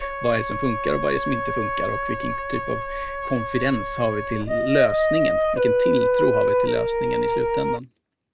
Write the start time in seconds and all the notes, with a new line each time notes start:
0.00 C#5
4.46 D#5
5.56 B4
6.67 A#4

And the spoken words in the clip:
Vad är det som funkar och vad är det som inte funkar och vilken typ av konfidens har vi till lösningen? Vilken tilltro har vi till lösningen i slutändan?